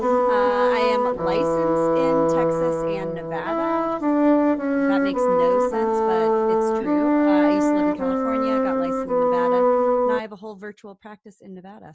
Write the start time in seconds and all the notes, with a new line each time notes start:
0.00 B3
1.16 E3
3.43 E4
4.00 D4
4.57 C#4
5.13 B3
5.70 A3
6.83 D4
7.97 C4
9.07 B3